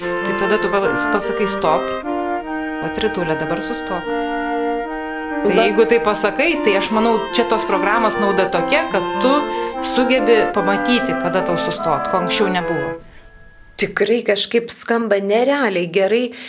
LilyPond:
<<
  \new Staff \with { instrumentName = "flute" } { \time 4/4 \tempo 4 = 148 c''2 d''2 | dis''4 f''4 g''2~ | g''2 f''2 | g''1 |
ais''2 a''2 | g''2 a''2 | g''4 f''4 g''8 f''8 e''4 | d''4 e''8 d''8 c''4 b'4 | }
  \new Staff \with { instrumentName = "oboe" } { \time 4/4 a'2 f'4 ais'4 | c''4 ais'2.~ | ais'1~ | ais'1 |
d''4 c''2 d''4~ | d''4 c''2.~ | c''8 ais'8 a'4 g'2 | a'4 e'4. fis'8 gis'4 | }
  \new Staff \with { instrumentName = "clarinet" } { \time 4/4 f'2 d'4 g'4~ | g'4 f'4 dis'2~ | dis'2 d'2 | dis'1 |
f'4 g'4 f'2~ | f'4 e'4 f'2 | e'4 f'4 d'4 c'4~ | c'4 b4 c'8 d'8 e'4 | }
  \new Staff \with { instrumentName = "bassoon" } { \time 4/4 f8 g8 a8 f8 ais8 a8 ais8 g8 | c'4 d'4 dis'2 | dis2 ais2 | dis'4 d'4 dis'2 |
d'4 e'4 f'8 e'8 d'8 c'8 | ais4 c'4 f8 g8 a8 ais8 | c'4 d'4 b4 c'4 | a4 gis4 a4 e4 | }
>>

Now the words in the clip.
tai tada tu pasakai stop, o tritulė dabar sustok. Tai jeigu tai pasakai, tai aš manau, čia tos programos nauda tokia, kad tu sugebi pamatyti, kada tau sustot, ko anksčiau nebuvo. Tikrai kažkaip skamba nerealiai gerai,